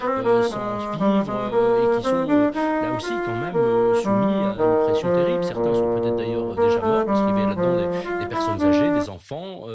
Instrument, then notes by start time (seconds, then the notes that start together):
bassoon
0.00 C4
0.24 A#3
0.50 G#3
0.98 G3
1.27 G#3
1.50 A#3
2.03 C4
2.27 D4
2.54 D#4
3.02 F4
3.52 A#3
4.03 G3
4.57 D#3
5.02 F3
5.53 A#2
6.55 A#3
6.80 A3
7.06 G3
7.55 F3
8.03 F4
8.32 E4
8.58 D4